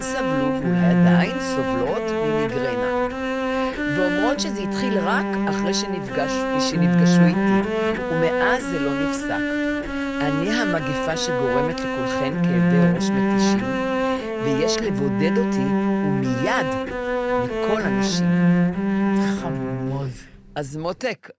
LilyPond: \new Staff \with { instrumentName = "cello" } { \time 4/4 \tempo 4 = 96 c'4 f4 c'4 a4 | b4 c'4 d'4 g4~ | g4.~ g16 c'4 f4 g16~ | g16 a8 b4 cis'4 d'4 cis'16~ |
cis'8. d'8 c'8 b4 c'4 f16~ | f8. g4 c'4 a4 g16~ | g2 c'4 b4 | a8 g8 f4 g4 c4 | }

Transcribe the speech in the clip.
סבלו ואולי עדיין סובלות ממיגרנה. ואומרות שזה התחיל רק אחרי שנפגש, שנפגשו איתי, ומאז זה לא נפסק. אני המגפה שגורמת לכולכן כאבי ראש מתישים, ויש לבודד אותי, ומיד, מכל הנשים. חמוד. אז מותק,